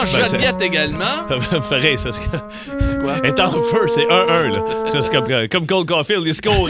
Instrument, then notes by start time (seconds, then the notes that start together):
bassoon
0.00 F#3
0.91 G#3
2.66 C#4
3.10 C4
3.51 A#3
4.41 A3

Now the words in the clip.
Ben, Joliette également. Ça me fait rire, ça. c'est- Quoi? Est en feu, c'est 1-1, là. Ça, c'est comme, euh, comme Cole Caulfield, il score.